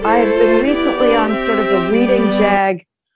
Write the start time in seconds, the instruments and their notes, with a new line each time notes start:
0.00 cello A3, viola E4, violin A4 C5
0.34 viola F4
0.64 cello B3, viola E4, violin G4 D5
0.99 viola D4
1.27 cello C4, viola C4, violin E5
1.90 cello G3, viola B3, violin D5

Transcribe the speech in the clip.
I have been recently on sort of a reading jag